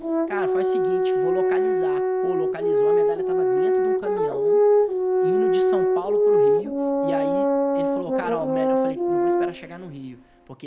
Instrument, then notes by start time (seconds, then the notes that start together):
horn
0.00 E4
0.28 F#4
2.58 G#4
3.15 F#4
4.02 G#4
4.16 A4
4.32 G#4
4.87 F#4
6.04 G#4
6.63 C#4
8.07 C4
8.23 A#3
8.38 C4
8.95 F4